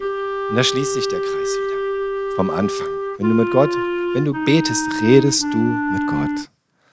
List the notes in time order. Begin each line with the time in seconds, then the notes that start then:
0.00 G4
3.20 F4
4.30 D#4
5.37 D4